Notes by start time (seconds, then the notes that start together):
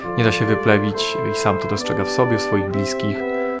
0.00 F3 F4 A4 D5
0.45 G3
0.93 A3 E4 C5
1.77 B3 D4 G4 D5
2.68 C4 E5
3.17 B3